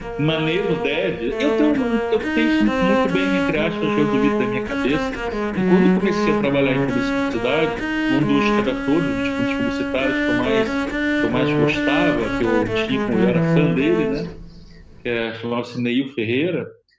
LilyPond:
\new Staff \with { instrumentName = "cello" } { \time 4/4 \tempo 4 = 135 ais2. a4 | ais4 dis'4 c'4 cis'4 | gis2~ gis8 cis'8 c'8 ais8 | gis8 fis4 gis4 cis4 cis'8~ |
cis'8 ais4 dis'4 gis4 cis'8~ | cis'2~ cis'8 d'4 a8 | cis'8 d'4 d4 d'4 cis'8 | b8 a8 gis8 fis8 e4 a4 | }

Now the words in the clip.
maneiro deve. Eu tenho, eu tenho isso muito bem, entre aspas, resolvido da minha cabeça, que quando comecei a trabalhar em publicidade, um dos redatores, um dos publicitários que eu mais que eu mais gostava, que eu tinha, como eu era fã dele, né? É, chamava-se Neil Ferreira.